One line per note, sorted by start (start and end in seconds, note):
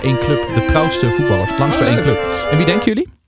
0.00 0.48 A#3
0.00 0.48 F4
0.00 0.45 D5
0.00 0.51 A#5
0.45 0.93 E4
0.45 1.17 C5
0.45 0.97 G5
0.52 0.93 C4
0.93 1.41 F4
0.93 1.69 A5
1.20 1.44 D5
1.45 1.93 C#4
1.45 1.92 E4
1.45 1.93 E5
1.69 1.92 G5
1.92 2.17 D4
1.92 2.40 A4
1.92 2.87 D5
1.92 2.87 F5
2.17 2.39 C4
2.39 2.87 B3
2.39 2.87 G#4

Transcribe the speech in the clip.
één club, de trouwste voetballers, het langst Oh, bij één club. En wie denken jullie?